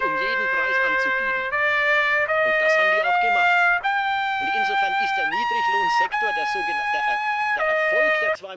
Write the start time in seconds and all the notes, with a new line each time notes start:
0.00 C5
1.51 D5
2.28 D#5
3.03 F5
3.83 G5
5.31 A#5
6.11 G#5
7.58 D#5